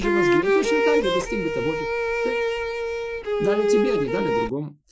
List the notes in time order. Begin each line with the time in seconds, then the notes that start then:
0.02 F4
0.43 G4
0.63 A#4
1.02 C5
1.25 A#4
3.25 G#4
4.07 A#4